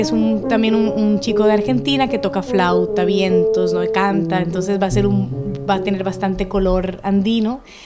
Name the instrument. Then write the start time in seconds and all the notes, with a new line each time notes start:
tuba
0.00 D#4
0.19 C#4
0.42 C4
0.65 G#3
0.84 C#4
1.27 G#3
1.66 C#3
2.06 C#4
2.47 B3
2.68 A3
2.86 G#3
3.28 A3
4.09 E3
4.51 F#3
4.90 B2
5.31 C#3
5.74 F#3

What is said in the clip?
es un, también un, un chico de Argentina que toca flauta, vientos, ¿no? canta, entonces va a, ser un, va a tener bastante color andino